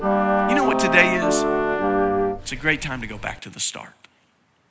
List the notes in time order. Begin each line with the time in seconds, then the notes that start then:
0.00 G3 A#3 D4 G4
0.59 C3 A3 D#4
1.19 D3 D4 F#4
1.78 G2 A#3 G4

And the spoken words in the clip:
You know what today is? It's a great time to go back to the start.